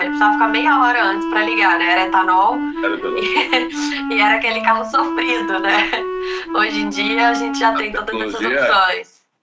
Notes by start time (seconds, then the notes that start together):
0.00 D4
0.96 E4
2.47 D4
2.72 E4
2.97 F#4
3.45 E4
3.70 D4
3.92 C#4
4.43 A3
4.92 E4
5.92 F#4
6.44 E4
6.67 D4
6.90 C#4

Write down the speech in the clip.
Ele precisava ficar meia hora antes para ligar, né? Era etanol. Era etanol. E, e, era aquele carro sofrido, né? Hoje em dia a gente já a tem todas essas opções.